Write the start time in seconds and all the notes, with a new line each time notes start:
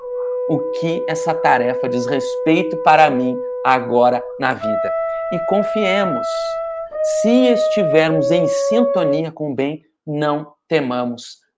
0.00 B4
4.59 E5
6.91 D#5
8.07 C#5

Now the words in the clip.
o que essa tarefa diz respeito para mim agora na vida. E confiemos, se estivermos em sintonia com o bem, não temamos